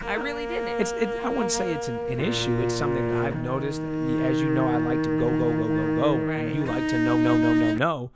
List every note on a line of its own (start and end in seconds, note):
0.01 2.19 A#3
2.19 3.30 A#2
3.33 6.66 D#3
6.66 7.77 D#4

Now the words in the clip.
I really didn't. It's it's I wouldn't say it's an, an issue. It's something that I've noticed. That, as you know, I like to go go go go go, Right. and you like to no no no no no.